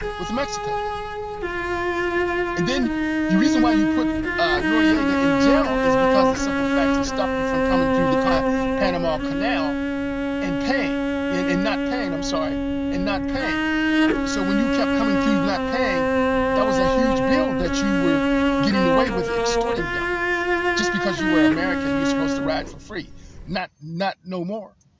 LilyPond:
\new Staff \with { instrumentName = "cello" } { \time 4/4 \tempo 4 = 85 gis'2 f'2 | dis'2 f'8 dis'8 cis'4 | c'4 cis'4 c'2~ | c'4 cis'2.~ |
cis'2. dis'4 | cis'2 c'2~ | c'4 cis'4. c'8 ais4 | f'2 dis'8 cis'4. | }